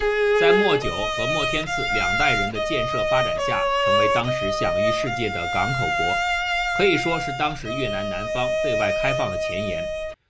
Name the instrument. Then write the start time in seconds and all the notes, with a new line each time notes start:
violin
0.00 G#4
0.81 D#5
1.66 F5
2.54 D#5
3.38 C#5
4.24 D#5
5.06 F5
7.64 D#5